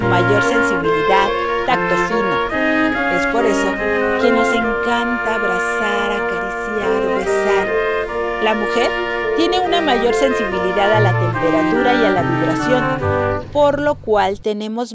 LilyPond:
<<
  \new Staff \with { instrumentName = "trumpet" } { \time 4/4 \tempo 4 = 143 ais'2 c''4 cis''4 | c''4 cis''4 dis''4 f''4 | dis''2 f''4 d''4~ | d''1~ |
d''8. dis''16 f''16 dis''2 d''8.~ | d''2. dis''4 | f''8 dis''8 d''2 c''4 | ais'4 a'2 g'4 | }
  \new Staff \with { instrumentName = "oboe" } { \time 4/4 f'2 c''4. ais'8 | a'4 ais'4 gis'2 | ais'4 gis'8 fis'8 f'2~ | f'1~ |
f'4~ f'16 ais'4 c''4 ais'8.~ | ais'1 | c''4 ais'4. a'8 g'4~ | g'2 fis'4 d'4 | }
  \new Staff \with { instrumentName = "cello" } { \time 4/4 cis'2 f'2~ | f'2 dis'4 cis'4~ | cis'4 c'2 ais4~ | ais1~ |
ais16 c'4 g'4 f'4.~ f'16~ | f'2. g'4 | f'2. dis'4 | d'4 dis'4 d'8 c'8 b4 | }
  \new Staff \with { instrumentName = "tuba" } { \time 4/4 ais,4 ais4 a4 ais4 | f4 ais4 c'4 cis'4 | g4 gis4 a4 ais4~ | ais1~ |
ais16 a4 g4 a4 ais8.~ | ais2 a4 g4 | a4 ais4 ais,4 dis8 f8 | g4 c4 d4 g,4 | }
>>